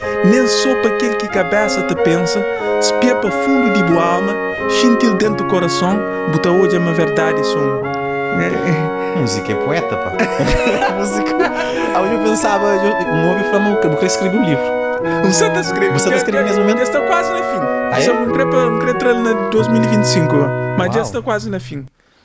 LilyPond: <<
  \new Staff \with { instrumentName = "trumpet" } { \time 4/4 \tempo 4 = 92 dis''2 f''4 fis''4~ | fis''4 f''4 dis''2 | cis''4 dis''2. | f''4 fis''2.~ |
fis''2 gis''4 a''4 | gis''4 fis''2 gis''4 | fis''4 e''2 dis''4 | cis''2 b'2 | }
  \new Staff \with { instrumentName = "horn" } { \time 4/4 c''2 cis''2 | c''4 gis'4 ais'4 gis'8 fis'8 | f'4 ais'4 gis'2~ | gis'4 ais'4. b'8 cis''8 ais'8 |
b'2. cis''4 | gis'4 cis''4 b'2 | ais'4 b'4 cis''4. b'8~ | b'4 ais'4 fis'2 | }
  \new Staff \with { instrumentName = "trombone" } { \time 4/4 gis'2. ais'4 | dis'4 cis'2 c'4 | cis'2. c'4 | cis'2. fis'8 e'8 |
dis'8 e'8 fis'8 dis'8 e'2~ | e'2 dis'4 e'8 dis'8 | cis'4 gis'4 fis'4. gis'16 a'16 | gis'4 fis'8 e'8 dis'2 | }
  \new Staff \with { instrumentName = "tuba" } { \time 4/4 gis2 cis'8 c'8 ais4 | gis4 cis'4 fis4 gis4 | cis4 fis4 gis2 | cis4 fis4. gis8 ais8 fis8 |
b8 cis'8 dis'8 b8 e'8 dis'8 cis'4 | b4 a4 b4 e4 | fis4 gis4 ais4 b4 | e4 fis4 b,2 | }
>>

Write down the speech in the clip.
nem só para aquele que cabeça te pensa, espia para fundo de boa alma, sentir dentro do coração, botar hoje é uma verdade, isso um. É, Música é poeta, pá. música. Ah, hoje eu pensava, eu, um homem falou, eu quero escrever um livro. você está escrevendo. Você tá escrevendo nesse momento? Já está quase na fim. Ah, é? Para- não quero entrar na 2025, mas já está quase na fim.